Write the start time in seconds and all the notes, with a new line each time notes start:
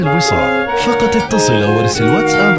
0.00 C#4 G#4 C#5 F5
0.33 C4
0.65 A#3 A#4 F#5
1.28 G#3 D#4 C5 G#5
1.62 F4
1.94 D#3 F#4 A#4 F#5
2.26 F5